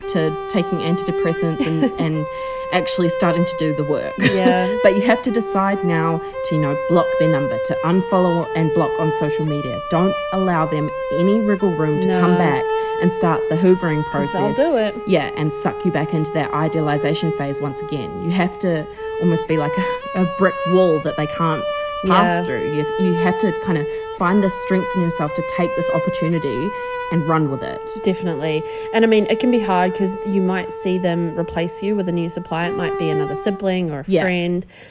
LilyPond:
\new Staff \with { instrumentName = "violin" } { \time 4/4 \tempo 4 = 57 g'2 c''2 | b'4 g'4 c''4. ais'8 | a'4 d''4 c''4 a'4~ | a'4 ais'4 gis'2~ |
gis'2 a'8 b'8 cis''4 | d''4 a'2 b'4 | c''4 b'4 a'2~ | a'2. g'4 | }